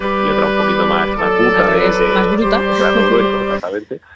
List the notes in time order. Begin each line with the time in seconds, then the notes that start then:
0.00 G3 G4 B4 D5
1.17 F#3 A4
1.77 B4
2.41 G3 G4 C5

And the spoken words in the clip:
y otra un poquito más, más burda, de, más bruta. grano grueso, exactamente,